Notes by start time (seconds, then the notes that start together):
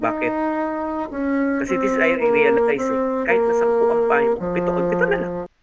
0.00 D#4
1.10 C#4
1.67 C4
2.19 A#3
2.77 C4
3.27 A#3
4.39 F3